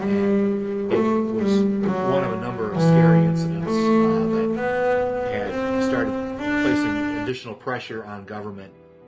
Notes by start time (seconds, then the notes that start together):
0.00 G3
0.95 A3
1.39 G3
1.86 F#3
2.75 E3
3.65 A3
4.56 B3
5.48 C4
6.38 D4